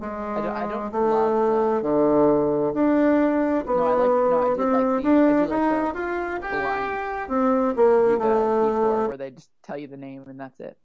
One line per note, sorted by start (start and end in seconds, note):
0.00 0.91 G#3
0.91 1.82 A3
1.82 2.73 D3
2.73 3.64 D4
3.66 4.57 B3
4.57 5.02 C4
5.02 5.48 D4
5.49 5.94 D#4
5.94 6.39 F4
6.41 7.29 G4
7.29 7.74 C4
7.76 8.18 A#3
8.18 9.09 A3